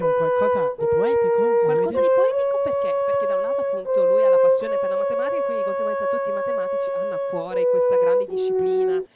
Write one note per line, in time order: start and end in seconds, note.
0.00 0.77 B4
0.79 1.93 A#4
1.93 2.30 C5
2.30 3.84 C#5
3.85 4.60 C5
4.60 7.48 C#5
7.50 8.27 B4
8.28 9.05 F#4